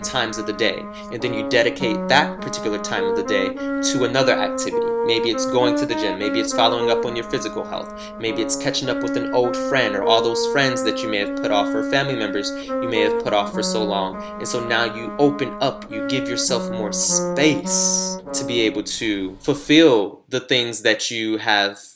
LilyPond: \new Staff \with { instrumentName = "bassoon" } { \time 4/4 \tempo 4 = 102 gis2 cis4 fis4 | gis4 ais8 c'8 cis'4 c'4 | ais4 c'8 d'8 dis'8 cis'8 c'8 ais8 | gis2 cis4 cis'4 |
c'4 ais4 c'4 cis'4~ | cis'4. c'8 ais8 gis8 fis4 | gis2. cis'4 | fis4 f4 fis4 cis4 | }